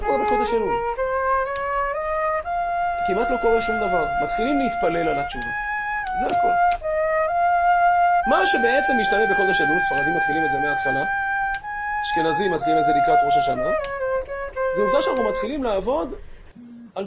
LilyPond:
\new Staff \with { instrumentName = "flute" } { \time 4/4 \tempo 4 = 124 gis'4 ais'4 c''4 cis''4 | dis''4 f''2.~ | f''2. gis''4~ | gis''8 fis''8 f''4 dis''4 f''4~ |
f''4 g''2.~ | g''1 | gis''2 f''2 | dis''8 cis''8 c''8 cis''8 c''2 | }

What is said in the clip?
קורה בחודש אלול? כמעט לא קורה שום דבר. מתחילים להתפלל על התשובה. זה הכל. מה שבעצם משתנה בחודש אלול, ספרדים מתחילים את זה מההתחלה, אשכנזים מתחילים את זה לקראת ראש השנה, זה עובדה שאנחנו מתחילים לעבוד על